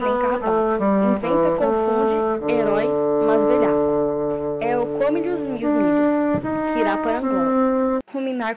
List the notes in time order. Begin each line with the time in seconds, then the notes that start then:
0.00 B3
0.41 A3
0.78 G3
1.21 E3
1.59 A3
2.39 D3
5.61 D4
6.42 D#4
7.21 C4